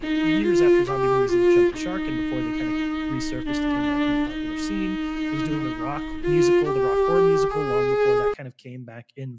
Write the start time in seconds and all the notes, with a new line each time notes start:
0.02 D#4
0.43 F4
0.86 G4
1.28 F4
1.74 D#4
3.46 D4
4.29 D#4
6.23 F4
6.65 G4
7.50 G#4